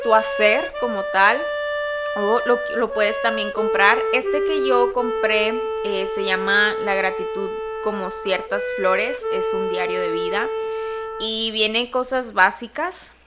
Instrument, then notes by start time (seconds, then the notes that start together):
clarinet
0.00 C#5
0.72 D5
2.88 C#5
3.55 A4
4.23 G4
4.96 A4
8.49 B4
9.20 A4